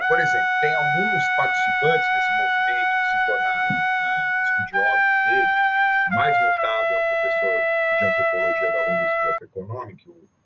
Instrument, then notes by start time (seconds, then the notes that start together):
trumpet
0.00 F#5
4.72 G5
6.11 F5
6.58 E5